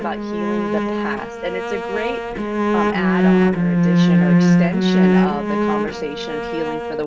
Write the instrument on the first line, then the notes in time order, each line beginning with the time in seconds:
cello
0.00 G#3
1.18 A#3
2.37 G#3
2.94 F#3
3.53 F3
4.72 F#3
5.28 G#3
5.90 A#3